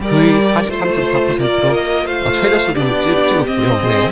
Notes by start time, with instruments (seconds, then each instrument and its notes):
0.00 cello G3, viola G4, violin A#4 D5
0.69 cello A3, viola F4, violin C5
1.38 cello A#3, violin A#4 D5
1.73 violin D#5
2.06 cello A3, violin C5 F5
2.73 cello B3, viola D4, violin G4 D5
3.45 viola C4, cello C4, violin D#5
3.79 viola G#4, violin C5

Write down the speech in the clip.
거의 43.4%로 어, 최저 수준을 찍, 었고요 네.